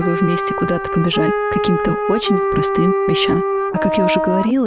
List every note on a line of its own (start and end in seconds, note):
0.00 1.10 G4
1.12 2.23 G#4
2.23 3.73 G4
3.73 4.48 D#4